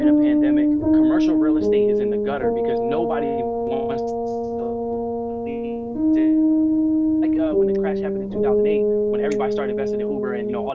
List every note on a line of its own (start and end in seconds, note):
0.00 0.79 D4
0.81 1.59 D#4
1.59 2.38 G#3
2.41 5.94 A#3
5.94 7.51 D#4
7.51 8.30 G3
8.33 10.70 G#3